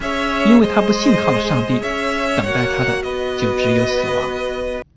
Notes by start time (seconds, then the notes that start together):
0.00 C#4 G#4 C#5 E5
0.61 G#3 C5 D#5
1.81 C#4 C#5 E5
2.43 A#3 F#4 F#5
3.02 B3 B4 D#5